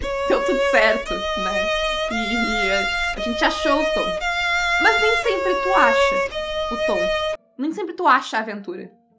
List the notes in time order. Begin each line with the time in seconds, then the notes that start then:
0.01 C#5
1.05 D#5
2.11 F5
3.16 D#5
4.20 F5
5.23 C#5
6.31 D#5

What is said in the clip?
deu tudo certo, né? E a- a gente achou o tom. Mas nem sempre tu acha o tom. Nem sempre tu acha a aventura,